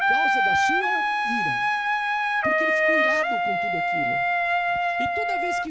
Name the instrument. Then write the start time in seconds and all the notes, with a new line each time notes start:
trumpet
0.00 G5
0.81 G#5
2.43 D#5
3.22 F5